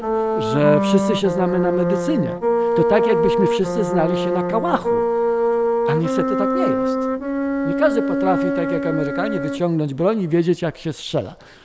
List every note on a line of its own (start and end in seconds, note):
0.00 0.60 A3
0.60 1.20 G3
1.23 2.40 F3
2.40 3.60 A#3
3.62 4.82 F3
4.82 6.01 A#3
6.01 7.19 C4
7.19 9.59 C#4